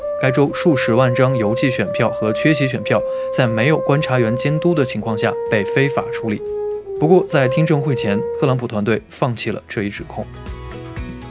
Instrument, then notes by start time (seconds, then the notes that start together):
horn
0.00 D5
0.48 C5
1.83 D5
2.75 C5
5.01 A#4
6.36 G#4
6.84 G4
7.28 C5
7.70 A#4